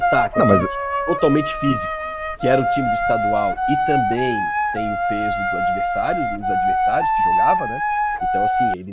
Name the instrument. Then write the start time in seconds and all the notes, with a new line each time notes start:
flute
0.00 F5
0.32 D#5
0.59 C#5
1.18 D#5
2.39 F5
3.55 F#5
4.15 G#5
4.75 F5
6.40 F#5
6.99 A5
7.58 G#5
8.18 F#5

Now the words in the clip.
tá não, mas... totalmente físico, que era o time do estadual e também tem o peso do adversário, dos adversários que jogava, né? Então, assim, ele